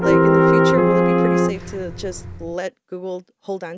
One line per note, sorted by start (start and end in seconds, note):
0.00 0.73 E3
0.00 1.55 C4
0.00 0.77 G4
0.00 0.76 A#4
0.73 1.50 F3
0.73 1.55 F4
0.73 1.53 G#4